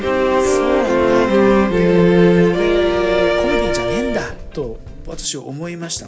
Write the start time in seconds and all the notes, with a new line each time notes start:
0.00 C4 D#4 G4 C5
0.44 A#3 D4
0.86 A3 C4 F4
1.28 G3 G4
1.69 F3 F4 A4
2.53 A#3 A#4 D5